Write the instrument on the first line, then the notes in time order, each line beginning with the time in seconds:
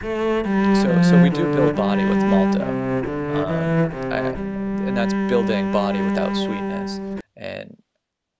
cello
0.02 A3
0.44 G3
0.87 F3
1.30 D3
1.74 G3
2.59 C3
3.05 D3
3.47 E3
3.92 C3
4.34 G3